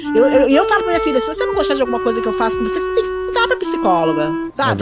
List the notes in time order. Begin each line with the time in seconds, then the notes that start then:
0.00 D4
0.49 A4
1.35 G4
1.81 F#4
3.60 E4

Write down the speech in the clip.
Eu, eu, eu falo pra minha filha, se você não gostar de alguma coisa que eu faço com você, você tem que contar pra psicóloga, sabe?